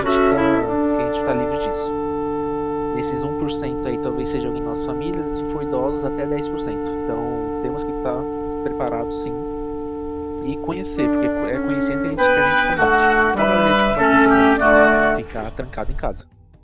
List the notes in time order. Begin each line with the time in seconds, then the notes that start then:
0.00 C#4 F#4 A4 E5
0.35 E4
0.62 D4 F#5
1.87 D3
10.95 D4
11.52 C#4
12.16 B3 B4 G5
12.76 A3 F#4 F#5
13.33 G3 B4 E5
13.98 A3 C#4 A4
14.29 G4
14.56 D3 A3 F#4 D5